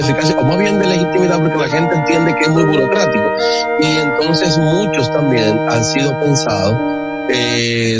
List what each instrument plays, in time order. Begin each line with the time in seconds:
0.00 tuba D#3, trombone D#4, horn A#4, trumpet G5
1.68 tuba A#3, trombone D4, trumpet F5
2.53 tuba G3, trombone D#4, trumpet D#5
3.36 tuba A#3, trumpet F5
3.81 trombone D4
4.19 tuba D#3, trombone D#4, trumpet G5
6.76 tuba D4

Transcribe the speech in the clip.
eficacia, o más bien de legitimidad porque la gente entiende que es muy burocrático. Y entonces muchos también han sido pensados eh,